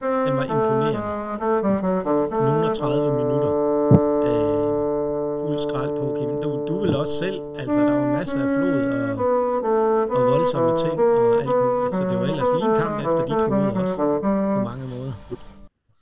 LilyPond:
\new Staff \with { instrumentName = "bassoon" } { \time 4/4 \tempo 4 = 131 c'4 a4 gis4 a8 g8 | fis8 d8 a4 d2~ | d1~ | d1~ |
d8. d'4~ d'16 cis'2 | b4 a4 b4 e4 | ais4 b4 fis4 b8 a8 | gis8 e8 a8 g8 fis8 d8 g4 | }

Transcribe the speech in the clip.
den var imponerende. Nogle af 30 minutter. Øh, fuld skrald på, Kim. Du, du vil også selv, altså der var masser af blod og, og voldsomme ting og alt muligt. Så det var ellers lige en kamp efter dit hoved også, på mange måder.